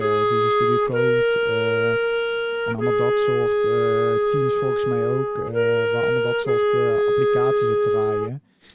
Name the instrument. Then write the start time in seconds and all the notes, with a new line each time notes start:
clarinet
0.00 G#4
0.91 A#4
2.78 G#4
5.52 A#4
6.44 G#4